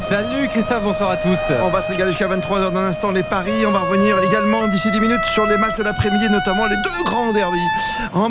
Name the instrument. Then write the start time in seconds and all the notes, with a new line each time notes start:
violin
0.01 D#5
3.46 C#5
4.60 E5
5.79 F#5
6.92 A5